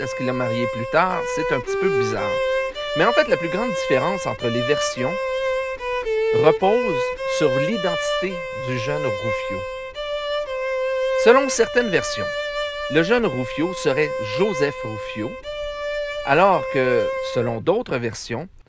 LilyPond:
\new Staff \with { instrumentName = "violin" } { \time 4/4 \tempo 4 = 109 c''2 b'4 g'4 | c''4 d''4 c''2 | d''4 c''4. b'8 a'4 | b'4 c''4 d''4 c''4~ |
c''2 d''4 c''4~ | c''4 d''2. | c''1 | d''2 c''2 | }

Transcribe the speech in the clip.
Est-ce qu'il l'a marié plus tard? C'est un petit peu bizarre. Mais en fait, la plus grande différence entre les versions repose sur l'identité du jeune Rufio. Selon certaines versions, le jeune Rufio serait Joseph Rufio, alors que, selon d'autres versions,